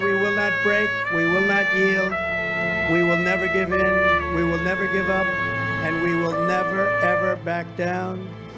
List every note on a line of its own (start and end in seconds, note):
0.00 1.04 C#5
1.04 2.10 D5
2.10 3.68 E5
3.70 4.19 D5
4.19 6.30 C#5
6.31 7.36 D5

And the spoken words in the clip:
We will not break. We will not yield. We will never give in. We will never give up. And we will never, ever back down.